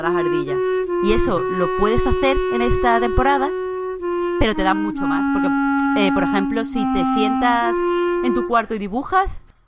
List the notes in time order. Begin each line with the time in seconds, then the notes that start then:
0.00 F4
0.44 F#4
0.85 F4
1.33 F#4
3.99 F4
4.51 D#4
4.93 C#4
6.70 C4
7.60 F4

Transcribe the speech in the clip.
a las ardillas. Y eso lo puedes hacer en esta temporada, pero te dan mucho más. Porque, eh, por ejemplo, si te sientas en tu cuarto y dibujas,